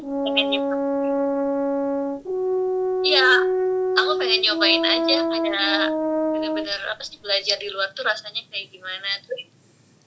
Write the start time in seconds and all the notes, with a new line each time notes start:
0.00 C#4
2.25 F#4
4.47 E4
5.57 D#4